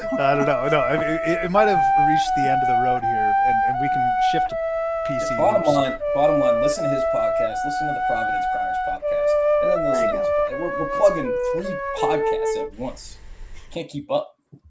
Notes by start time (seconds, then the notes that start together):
0.00 E5
1.52 G5
2.23 F#5
3.01 G5
3.73 F#5
4.49 E5
5.99 D5
6.74 E5
7.48 F#5
9.01 D5
9.75 E5
10.11 D5
10.50 C#5
11.23 B4
11.61 C#5
11.97 A4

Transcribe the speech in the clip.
I don't know. No it, it, might have reached the end of the road here and, and we can shift to pc yeah, bottom line bottom line listen to his podcast listen to the providence criers podcast and then listen to this podcast. we're, we're plugging three podcasts at once. Can't keep up